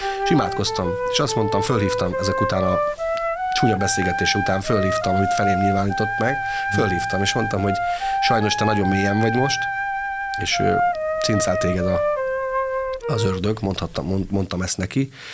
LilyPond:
\new Staff \with { instrumentName = "flute" } { \time 4/4 \tempo 4 = 143 g'4. a'8 b'4 a'4 | b'4 c''4 d''4 e''4 | fis''4 g''2 dis''4 | f''2 g''2~ |
g''2 f''4 g''4 | gis''4 g''2.~ | g''4 f''4 dis''2 | d''4 c''2 ais'4 | }